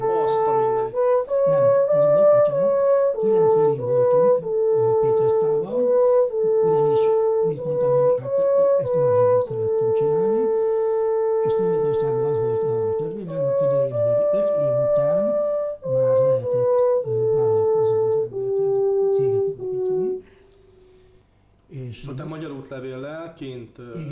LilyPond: \new Staff \with { instrumentName = "horn" } { \time 4/4 \tempo 4 = 95 a'4. b'8 cis''4 d''4 | cis''4 a'4 b'4 a'4~ | a'4 b'4 a'2 | b'4 cis''4 b'4 a'4~ |
a'1~ | a'4 cis''4 d''2~ | d''4 c''4 b'4 a'4~ | a'4 g'2 fis'4 | }